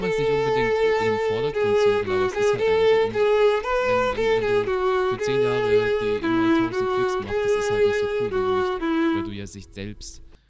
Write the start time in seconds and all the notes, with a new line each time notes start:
0.00 A4
1.53 G#4
2.05 F#4
2.34 G#4
2.58 A4
3.13 G#4
3.63 B4
4.16 A4
4.41 G#4
4.66 F#4
5.18 G#4
6.21 E4
6.71 F#4
7.27 G#4
8.31 F#4
8.80 E4